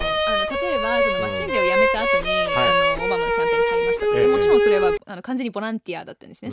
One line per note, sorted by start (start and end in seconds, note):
0.00 0.50 D#5
0.50 1.47 C#5
1.47 1.97 C5
1.97 2.22 C#5
2.24 2.46 D#5
2.46 2.96 C#5
2.98 3.97 A#4
3.99 4.97 G#4